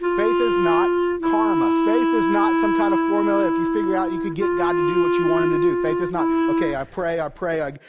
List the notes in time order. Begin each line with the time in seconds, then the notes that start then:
0.00 F4
1.19 E4
4.38 F4
6.13 E4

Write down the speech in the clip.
Faith is not karma. Faith is not some kind of formula if you figure out you could get God to do what you want him to do. Faith is not, okay, I pray, I pray, I,